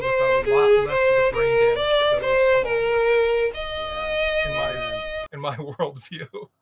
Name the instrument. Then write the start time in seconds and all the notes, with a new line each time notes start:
violin
0.00 C5
0.44 G#4
0.88 C5
1.33 A#4
1.75 D5
2.22 C5
2.64 A#4
3.54 D#5